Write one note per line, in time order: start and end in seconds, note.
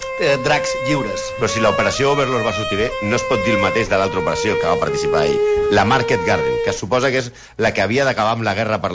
0.00 1.45 C5
1.45 1.93 C#5
1.93 2.89 D#5
2.89 3.86 C5
3.88 4.85 A#4
4.85 5.80 G#4
5.80 6.77 A#4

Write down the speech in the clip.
eh, dracs lliures. Però si l'operació Overlord va sortir bé, no es pot dir el mateix de l'altra operació que va participar ell, la Market Garden, que suposa que és la que havia d'acabar amb la guerra per